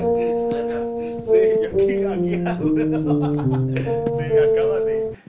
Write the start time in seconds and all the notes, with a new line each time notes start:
0.00 A#3
1.27 A3
1.72 G3
2.15 F3
2.60 D#3
3.03 D3
3.42 C3
3.86 A#3
4.28 A3